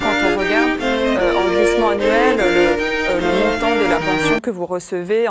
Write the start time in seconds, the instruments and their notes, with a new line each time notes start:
0.00 cello D4, viola G4, violin A#4 F5
0.20 viola F4, violin G#4
0.38 cello D#4, viola D#4, violin G4 G5
0.78 cello A3, viola C4, violin C5 F5
1.04 violin D#5
1.18 cello A#3, viola F4, violin A#4 D5
1.98 cello C4, viola D#4, violin A4 C5
2.36 cello D4, viola F4, violin A#4 F5
2.79 cello D#4, viola D#4, violin G5
3.18 cello A3, violin C5 F5
3.58 cello A#3, viola D4, violin A#4
4.00 cello D#3, viola D#4, violin G5
4.20 viola D4